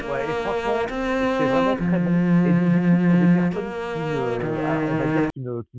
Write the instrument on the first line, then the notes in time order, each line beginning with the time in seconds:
cello
0.00 A#3
0.89 C4
1.78 F3
3.52 A#3
4.42 D#3